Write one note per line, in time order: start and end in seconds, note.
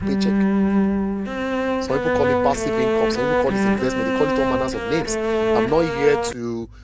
0.01 1.25 G3
1.25 1.89 C4
1.90 2.53 B3
2.54 3.14 A3
3.14 3.46 B3
3.49 3.78 G3
3.78 4.73 C4
4.73 5.05 A#3
5.05 5.68 A3
5.68 6.32 A#3